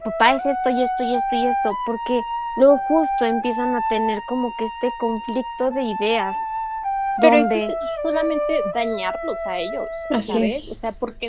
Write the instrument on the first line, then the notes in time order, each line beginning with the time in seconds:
flute
0.00 E5
0.38 F#5
1.12 G5
1.70 B5
1.87 A#5
2.68 G5
3.41 A5
4.15 A#5
5.70 A5
6.84 G5
7.18 F5
7.58 E5
7.96 D5
8.72 E5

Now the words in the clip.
papá es esto y esto y esto y esto, porque luego justo empiezan a tener como que este conflicto de ideas, Pero eso donde es solamente dañarlos a ellos, Así ¿sabes? es. O sea, ¿por qué